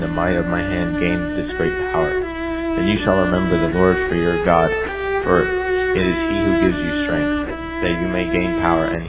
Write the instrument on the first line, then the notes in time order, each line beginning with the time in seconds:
cello
0.00 D4
1.48 F#4
2.22 E4
2.98 D4
3.34 E4
3.72 F#4
4.09 G#4
4.48 A4
4.88 G4
5.23 F#4
6.00 E4
6.70 D4
7.50 E4